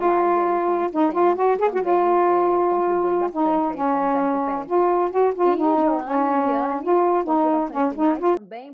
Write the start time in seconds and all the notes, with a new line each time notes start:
0.00 F4
0.92 D#4
1.12 F4
1.35 F#4
1.58 G#4
1.73 F#4
1.82 F4
3.31 D#4
3.74 C#4
4.66 F4
5.11 F#4
5.35 F4
5.56 D#4
6.04 C#4
6.83 F4
7.24 D#4
7.70 C#4
7.95 D#4
8.18 F4